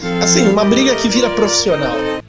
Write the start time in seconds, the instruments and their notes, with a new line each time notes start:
0.00 cello F3, clarinet C4, violin A4 F5
0.55 cello G3, clarinet G4, violin A#4 D#5
0.82 cello A3
1.09 cello A#3, clarinet F4, violin D5
1.67 cello C4, clarinet D#4, violin D#5
1.91 violin A4